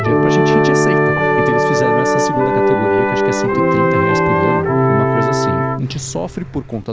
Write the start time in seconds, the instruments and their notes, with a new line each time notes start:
0.00 tuba D3, trombone A3, horn F#4, trumpet D5
1.17 tuba F#3, trombone D4, horn A4
2.35 tuba G3, horn G4, trumpet B4
3.48 tuba E3, trombone C4, trumpet C5
4.06 trombone D4
4.64 tuba C3, trombone E4, trumpet A4